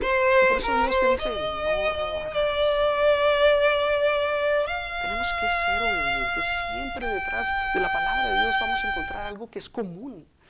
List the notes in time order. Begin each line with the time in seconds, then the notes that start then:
0.02 C5
0.62 A#4
0.88 C5
1.18 D#5
2.34 D5
4.67 F5
7.00 G5